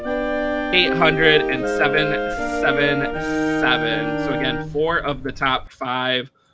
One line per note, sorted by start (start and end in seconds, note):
0.00 0.80 B3
0.00 0.81 D4
0.00 0.77 D5
0.00 1.58 G5
0.81 1.19 C4
0.81 2.35 D#4
0.81 1.58 G4
1.20 1.57 A#3
1.57 2.34 G#3
1.57 2.35 C5
1.57 3.12 F5
2.37 3.12 A#3
2.37 3.13 D4
2.37 4.67 A#4
3.12 4.66 D#3
3.12 3.89 D#4
3.12 4.66 G5
3.89 4.66 D4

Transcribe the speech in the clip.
800, and 777. So again, four of the top five